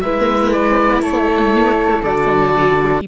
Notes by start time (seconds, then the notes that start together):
0.00 G#3 E4 B4 E5
0.52 D5
1.00 A3 A4 C#5
2.03 D3 F#4 D5